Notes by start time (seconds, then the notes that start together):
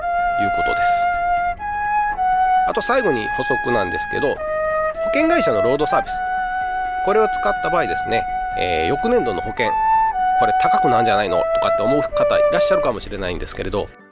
0.00 F5
1.58 G#5
2.15 F#5
2.71 G#5
4.36 D#5
4.94 E5
5.78 F#5
5.89 G5
6.05 F#5
9.56 A5
10.11 F#5
11.25 E5
12.10 D5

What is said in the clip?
いうことですあと最後に補足なんですけど保険会社のロードサービスこれを使った場合ですね、えー、翌年度の保険これ高くなんじゃないのとかって思う方いらっしゃるかもしれないんですけれど